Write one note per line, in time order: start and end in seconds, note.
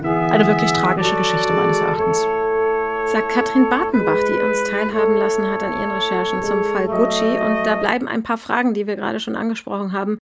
0.00 0.98 E3
0.00 1.00 B3
0.00 0.98 G#4
0.00 0.97 E5
0.97 1.47 F#3
0.97 1.97 F#4
0.97 3.93 A4
0.97 1.95 D5
1.47 1.96 G#3
1.97 3.94 A3
1.97 6.85 E4
1.97 3.92 C#5
3.92 4.90 G#3
3.92 4.91 B4
3.92 4.92 B4
4.90 6.38 A3
4.90 7.86 A4
4.90 6.89 C#5
6.41 6.90 G#3
6.85 7.86 F#3
6.85 7.83 A3
6.85 7.86 D#5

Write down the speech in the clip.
Eine wirklich tragische Geschichte meines Erachtens sagt Katrin Bartenbach, die uns teilhaben lassen hat an ihren Recherchen zum Fall Gucci. Und da bleiben ein paar Fragen, die wir gerade schon angesprochen haben.